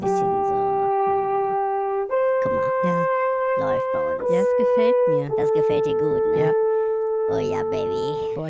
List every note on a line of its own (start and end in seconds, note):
0.01 2.09 G4
2.09 4.20 C5
4.20 5.25 B4
5.28 8.44 A4